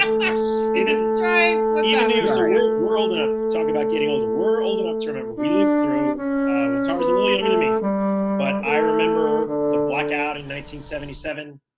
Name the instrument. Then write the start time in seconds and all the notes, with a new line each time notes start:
bassoon
0.00 A3
5.36 D4
6.16 C#4
6.96 B3
7.40 A3
7.80 G3
8.64 A3
9.46 D3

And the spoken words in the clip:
Yes. Is Even, it striped? What's even up? you, so we're, we're old enough to talk about getting older. We're old enough to remember we lived through. Uh, well, Tara's a little younger than me, but I remember the blackout in 1977